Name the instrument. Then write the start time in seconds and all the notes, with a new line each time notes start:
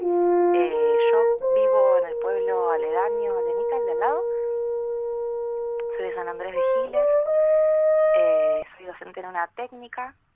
horn
0.00 F4
0.69 A#4
1.40 C5
2.07 A#4
6.53 C5
6.93 D5
7.25 D#5